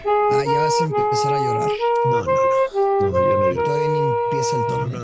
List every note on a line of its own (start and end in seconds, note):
0.04 0.44 G#4
0.44 0.88 A#4
0.89 1.78 G#4
1.78 2.22 A#4
2.25 2.69 C5
2.70 3.11 G4
3.11 3.53 C5
3.53 4.87 A#4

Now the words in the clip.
Ah, ya vas a empezar a llorar. No, no, no. No, yo no lloro. todavía ni empieza el No, torneo.